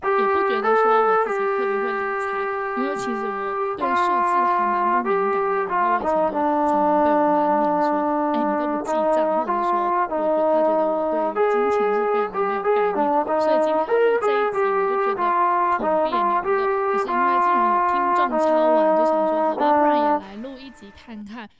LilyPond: \new Staff \with { instrumentName = "trombone" } { \time 4/4 \tempo 4 = 95 g'4 a'4 g'2~ | g'2 f'2 | g'4 f'8 dis'8 d'2~ | d'2 dis'4 f'4 |
dis'2 gis'4. g'8 | gis'8 d'8 dis'4 ais'8 gis'8 g'4 | f'4 dis'8 f'8 g'4 f'4~ | f'4 dis'2 d'4 | }